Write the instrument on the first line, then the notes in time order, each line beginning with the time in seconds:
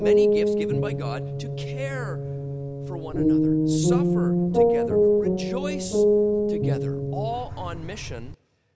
tuba
0.00 G#3
0.69 C#3
3.16 D#3
3.83 F3
4.53 A#3
4.89 G#3
5.23 F#3
5.91 G#3
6.61 C#3